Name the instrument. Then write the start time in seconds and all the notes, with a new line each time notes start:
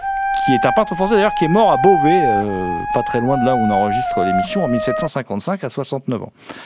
flute
0.00 G5
0.82 G#5
1.61 G5
2.44 G#5
3.25 F#5
4.05 F5
4.47 D#5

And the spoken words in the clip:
qui est un peintre français d'ailleurs qui est mort à Beauvais, euh, pas très loin de là où on enregistre l'émission, en 1755 à 69 ans.